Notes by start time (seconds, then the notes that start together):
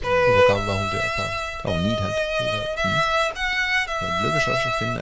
0.03 B4
0.54 E5
1.67 D#5
2.76 E5
3.35 F#5
3.87 E5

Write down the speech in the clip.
Men Hvor gammel var hun der, Karen? Der var jo 9,5. 9,5. Mm. Så det lykkedes også at finde